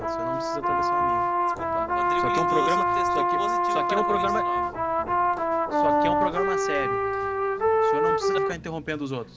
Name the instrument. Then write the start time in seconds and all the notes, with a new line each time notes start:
trombone
0.00 E4
0.62 F4
1.58 E4
1.88 F4
4.74 E4
5.06 F4
5.37 E4
5.69 D4
6.34 G4
7.60 A4
8.20 G4